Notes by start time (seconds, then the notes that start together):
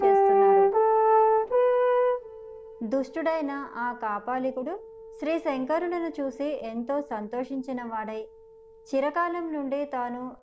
0.00 G4
0.72 A4
1.50 B4
2.21 A4